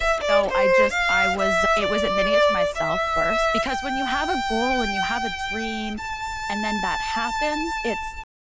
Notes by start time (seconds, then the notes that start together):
0.00 E5
0.21 D5
0.50 C5
0.90 F5
1.38 E5
1.80 D5
2.75 E5
3.66 G5
5.97 A5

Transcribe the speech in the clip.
No, I just, I was, it was admitting it to myself first because when you have a goal and you have a dream and then that happens, it's